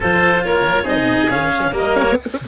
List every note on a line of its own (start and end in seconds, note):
0.00 0.44 F3
0.00 0.85 F4
0.00 0.42 A4
0.00 0.44 C5
0.44 0.84 A#3
0.44 0.83 A#4
0.44 0.87 C#5
0.83 1.27 C4
0.83 1.28 D#4
0.83 1.70 G#4
0.83 1.30 D#5
1.29 1.72 C#4
1.29 1.74 F5
1.72 2.15 G3
1.72 2.15 A#3
1.72 2.15 A#4
1.72 1.96 D#5
1.96 2.15 C#5